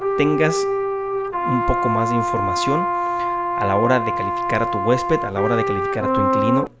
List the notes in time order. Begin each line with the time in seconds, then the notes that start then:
0.00 G4
1.32 F4
5.35 G4
5.99 C4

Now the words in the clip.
tengas un poco más de información a la hora de calificar a tu huésped, a la hora de calificar a tu inquilino,